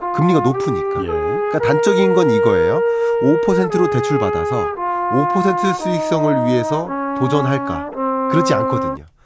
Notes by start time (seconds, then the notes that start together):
0.00 F4
0.53 G4
1.07 G#4
1.59 A#4
3.69 G#4
4.76 F4
5.79 D#4
6.87 C#4
7.92 C4